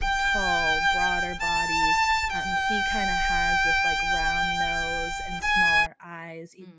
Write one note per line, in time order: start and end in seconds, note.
0.01 1.39 G5
1.39 2.29 A5
2.29 5.41 G5
5.41 5.86 G#5